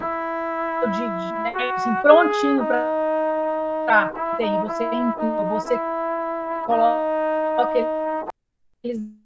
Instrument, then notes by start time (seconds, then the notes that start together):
trombone
0.00 E4
1.54 F#4
2.08 G#4
2.59 D#4
4.15 E4
4.41 D#4
4.66 E4
5.17 D#4
5.65 E4
6.70 D#4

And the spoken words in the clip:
de, de né, assim, prontinho para TI, você entuba, você coloca eles